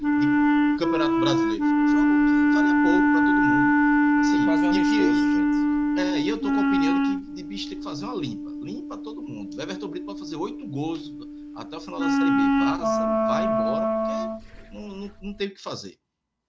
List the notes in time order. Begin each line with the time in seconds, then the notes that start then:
0.00 D4
0.79 E4
1.57 D4
6.40 C#4
7.19 D4
11.97 C#4
12.79 A3